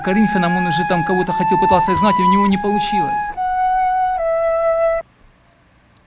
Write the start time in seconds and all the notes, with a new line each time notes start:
0.00 G#5
1.27 A5
1.86 B5
2.50 G#5
3.34 F#5
4.17 E5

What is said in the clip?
Коринфянам он уже там кого-то хотел, пытался изгнать, и у него не получилось.